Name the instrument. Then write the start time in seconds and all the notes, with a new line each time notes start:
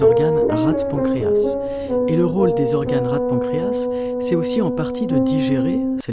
tuba
0.00 A#3
0.48 D#4
0.71 C#4
0.95 C4
1.19 G#3
1.42 C#4
1.88 B3
2.38 A#3
2.85 B3
5.09 C4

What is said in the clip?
organes rate-pancréas. Et le rôle des organes rate-pancréas, c'est aussi en partie de digérer, c'est